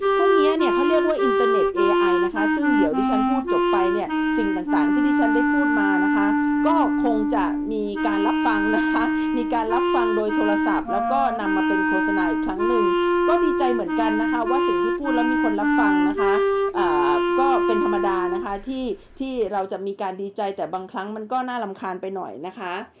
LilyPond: \new Staff \with { instrumentName = "clarinet" } { \time 4/4 \tempo 4 = 104 g'4 f'4 g'4 f'4 | dis'8 d'8 c'4 f'4 dis'4 | d'1~ | d'4.~ d'16 dis'2~ dis'16~ |
dis'8. f'4 dis'4 ais4 dis'16~ | dis'4.~ dis'16 f'2~ f'16 | dis'4 f'4 dis'4 d'4 | g'4 f'2. | }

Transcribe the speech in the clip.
พวกนี้เนี่ยเขาเรียกว่าอินเทอร์เน็ต AI นะคะ ซึ่งเดี๋ยวดิฉันพูดจบไปเนี่ย สิ่งต่างๆ ที่ดิฉันได้พูดมานะคะก็คงจะมีการรับฟังนะคะมีการรับฟังโดยโทรศัพท์ แล้วก็นำมาเป็นโฆษณาอีกครั้งหนึ่งก็ดีใจเหมือนกันนะคะ ว่าสิ่งที่พูดแล้วมีคนรับฟังนะคะก็เป็นธรรมดานะคะที่ที่เราจะมีการดีใจแต่บางครั้งมันก็น่าลำคาญไปหน่อยนะคะ